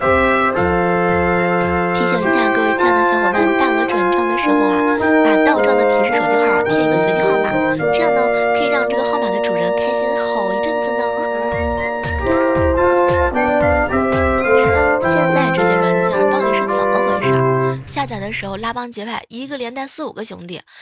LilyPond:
<<
  \new Staff \with { instrumentName = "trumpet" } { \time 4/4 \tempo 4 = 108 e''4 f''2. | g''4 a''4 g''4 gis''4~ | gis''4 g''4 f''2 | g''2 f''2 |
ais''1~ | ais''2. a''4 | g''8 f''8 e''4 f''4 g''4 | f''8 e''8 d''8 c''8 d''4 c''4 | }
  \new Staff \with { instrumentName = "horn" } { \time 4/4 c''1~ | c''1 | ais'2 c''4 ais'4~ | ais'4. c''8 d''2~ |
d''1~ | d''2 c''2 | d''4 c''2.~ | c''2 b'4 g'4 | }
  \new Staff \with { instrumentName = "trombone" } { \time 4/4 g'4 a'2. | g'4 f'4 gis'16 g'8. f'4~ | f'4 dis'2 d'4 | dis'2 f'2~ |
f'1~ | f'2 g'4 f'4 | d'4 g'4 c'8 d'8 e'8 c'8 | a'4 d'8 e'8 f'4 e'4 | }
  \new Staff \with { instrumentName = "tuba" } { \time 4/4 c'4 f2. | e'4 f'4 e'4 f'4 | d'4 dis'4 gis4 ais4 | dis8 f8 g8 dis8 ais2~ |
ais1~ | ais2 e'4 f'4 | b4 c'4 a4 e4 | f4 g2 c4 | }
>>